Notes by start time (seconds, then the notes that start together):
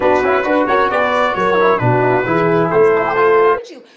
0.00 B3 D4 F#4 B4
0.22 C#4 E4
0.43 D4 F#4 B4
0.66 C#4 A#4 C#5
0.89 B3 B4 D5
1.34 F#3 A#4 C#5
1.59 E4
1.78 B2 D4 F#4 B4
2.25 E3 E4 G#4
2.68 A3 A4 C5
3.15 F4